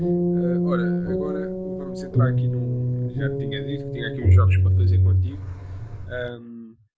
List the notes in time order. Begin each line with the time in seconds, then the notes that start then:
0.00 F3
1.06 F#3
2.15 B2
3.16 C#3
4.22 F#2